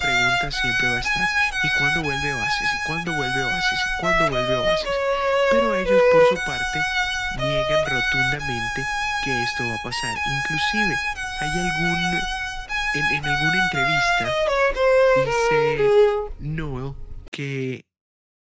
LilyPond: \new Staff \with { instrumentName = "violin" } { \time 4/4 \tempo 4 = 118 f''4 fis''4 gis''4 fis''4 | gis''2 fis''2 | e''8 dis''4 cis''2 b'8~ | b'8 fis''2 dis''4 fis''8~ |
fis''8 gis''2. ais''8 | gis''2 fis''2~ | fis''4 gis''4 fis''4 f''4 | dis''8 cis''8 c''4 ais'4 gis'4 | }